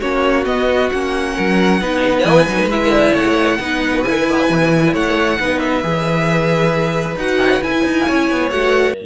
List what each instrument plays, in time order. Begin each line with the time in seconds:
0.00 cello A#3, viola C#4, violin F#4 C#5
0.44 viola B3, cello B3, violin D#5
0.90 cello A#3, viola C#4, violin F#5
1.35 cello F#3, violin A#4
1.80 cello B3, viola D#4, violin B4
2.23 cello E3, viola E4, violin G#5
2.47 cello F#3, viola D#4
2.65 cello G#3, viola E4, violin E5
3.12 cello A3, violin C#5 F#5
3.59 cello B3, viola D#4, violin B4
4.04 viola E4, cello E4, violin G#5
4.49 cello E3
4.93 cello A3, violin C#5 F#5
5.39 cello B3, viola D#4, violin B4
5.59 violin E5
5.82 cello E3, viola G#4
7.15 cello D#4, viola F#4, violin F#5
7.61 viola E4, cello E4, violin G#5
7.84 cello D#4
8.06 cello C#4, violin C#5
8.30 cello B3
8.50 cello A3, viola F#4, violin F#5